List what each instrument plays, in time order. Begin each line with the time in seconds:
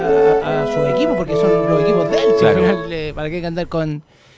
0.00 tuba A3, horn C#4, viola A4, flute F#5
0.41 tuba G#3, horn B3, viola B4, flute E5
0.85 tuba F#3
1.25 tuba E3, horn E4, viola A4, flute D5
1.67 viola G#4
2.08 tuba A3, viola A4, flute C#5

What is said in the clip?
a, a- a su equipo, porque son los equipos de él, si Claro. al final, eh, ¿para qué hay que andar con...?